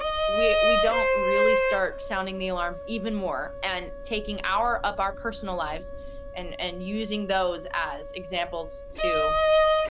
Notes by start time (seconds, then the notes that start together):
0.00 D#5
0.90 C5
1.78 C#5
8.98 D#5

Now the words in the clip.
we we don't really start sounding the alarms even more and taking our up our personal lives and and using those as examples to